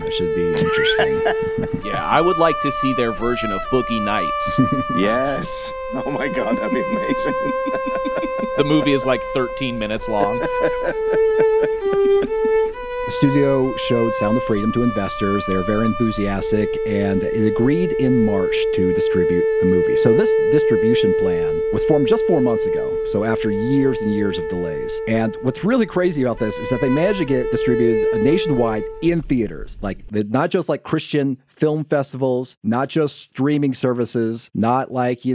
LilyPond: \new Staff \with { instrumentName = "viola" } { \time 4/4 \tempo 4 = 66 a'2 d''4. e''8 | d''2 c''2~ | c''2. b'4 | a'4 g'8 a'8 b'4 c''4 |
d''2 a'2~ | a'1~ | a'1~ | a'4 b'4 a'2 | }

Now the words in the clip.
That should be interesting. yeah, I would like to see their version of Boogie Nights. yes. Oh my God, that'd be amazing. the movie is like 13 minutes long. The studio showed Sound of Freedom to investors. They were very enthusiastic, and it agreed in March to distribute the movie. So, this distribution plan was formed just four months ago. So, after years and years of delays. And what's really crazy about this is that they managed to get distributed nationwide in theaters, like not just like Christian film festivals, not just streaming services, not like, you